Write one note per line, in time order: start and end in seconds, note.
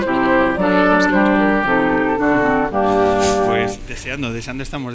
0.00 0.56 C3
0.00 0.56 E4
0.00 0.59 G4
0.00 0.53 C5
0.55 1.09 F#3
0.55 1.65 D4
0.55 1.13 A4
0.55 1.08 D5
1.10 1.64 G3
1.10 2.19 G4
1.10 1.37 C5
1.37 1.64 A#4
1.64 2.17 C3
1.64 2.16 D#4
1.64 2.71 A4
2.16 2.69 D3
2.16 2.41 D4
2.16 2.71 F#4
2.41 2.67 C4
2.69 3.76 G2
2.69 3.76 A#3
2.69 3.77 D4
2.69 3.77 G4